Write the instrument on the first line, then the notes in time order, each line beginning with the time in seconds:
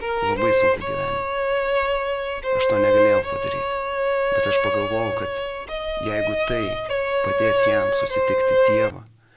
violin
0.00 A#4
0.36 C5
0.80 C#5
2.43 C5
3.24 C#5
5.68 D#5
6.88 C#5
8.10 C5